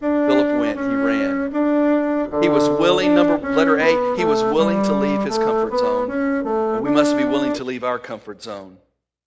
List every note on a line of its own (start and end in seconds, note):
0.01 0.74 D4
0.74 1.50 C#4
1.52 2.28 D4
2.30 3.00 D3
3.00 3.38 D4
3.42 3.79 C#4
3.79 4.16 B3
4.16 4.54 A3
4.57 5.28 G3
5.28 5.66 A3
5.70 6.07 B3
6.07 6.43 C#4
6.43 6.81 A3
6.82 7.58 D4